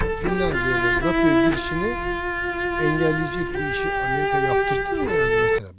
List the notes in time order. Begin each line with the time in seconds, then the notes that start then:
0.00 A4
0.26 G4
0.52 F4
1.01 E4
1.53 F4
3.54 G4
5.08 A4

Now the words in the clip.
Finlandiya'nın NATO'ya girişini engelleyecek bir işi Amerika yaptırtır mı yani mesela